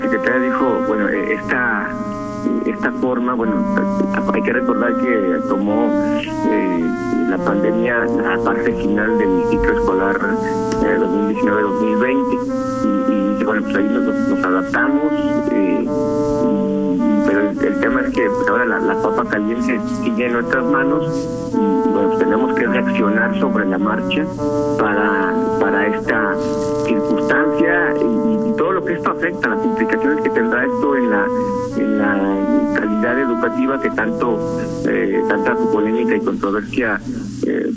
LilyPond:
\new Staff \with { instrumentName = "bassoon" } { \time 4/4 \tempo 4 = 53 c'4 gis2 g4 | c'4 d'8 dis'8 f'8 f8 ais,4 | ais4 a4 b4 c'4 | cis'4 d'4 d4 d'8 cis'8 |
b8 a8 gis4 e4 a4 | g4 fis8 d8 a4 d4~ | d2 a4 b4 | cis'8 d'8 e'4 e4 a4 | }